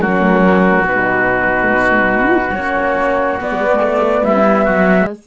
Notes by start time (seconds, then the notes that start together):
0.00 F#3 C#4 F#4 A#4
0.81 B2 D#4
0.87 B4
2.53 A#3 C#4 C#5
3.40 B3 D5
3.79 A3
4.24 G3 E4 E5
4.64 F#3 F#4